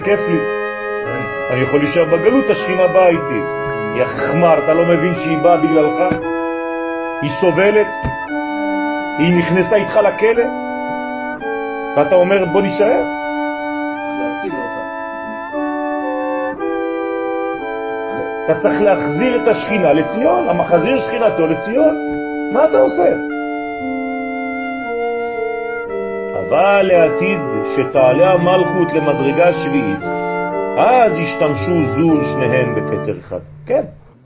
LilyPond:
<<
  \new Staff \with { instrumentName = "trumpet" } { \time 4/4 \tempo 4 = 58 dis''4 e''4 dis''4 cis''4 | e''4 fis''4 gis''4 a''4 | fis''4 a''4 fis''4 g''4 | fis''4. g''8 a''2 |
g''2 fis''4 g''4~ | g''4 fis''4. f''4.~ | f''4 e''2 d''4 | g''4 f''8 e''4. d''4 | }
  \new Staff \with { instrumentName = "horn" } { \time 4/4 c''4 cis''4 c''4 gis'4 | cis''4. b'4. a'4~ | a'1~ | a'2. d''8 c''8 |
b'4 a'2 d''4 | cis''4 a'2. | ais'2 a'8 g'8 f'4 | ais'4 a'8 ais'8 a'8 g'8 fis'4 | }
  \new Staff \with { instrumentName = "trombone" } { \time 4/4 gis'2~ gis'8 fis'8 e'4 | gis'4 fis'4 e'2 | d'4 e'4 d'4 cis'4 | d'2 e'4 fis'4 |
g'4 e'4 d'8 e'4 d'8 | e'4 d'2.~ | d'2 cis'4 d'4~ | d'8 cis'8 d'4 cis'4 a4 | }
  \new Staff \with { instrumentName = "tuba" } { \time 4/4 gis4 cis'4 gis4 cis4 | cis'4 dis'4 e'4 cis'4 | d'4 cis'4 b4 a4 | d'2 cis'4 d'4 |
e'4 cis'4 d'4 ais4 | a4 d'2 c'4 | ais8 a8 g4 a4 d4 | e4 f8 g8 a8 g,8 d4 | }
>>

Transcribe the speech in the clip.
כיף לי. אני יכול להישאר בגלות, השכינה באה איתי. יא חמר, אתה לא מבין שהיא באה בגללך? היא סובלת. היא נכנסה איתך לכלא, ואתה אומר בוא נשאר? צריך להציל אותה. אתה צריך להחזיר את השכינה לציון, המחזיר שכינתו לציון. מה אתה עושה? אבל לעתיד שתעלה המלכות למדרגה השביעית, אז ישתמשו זון שניהם בכתר אחד. כן,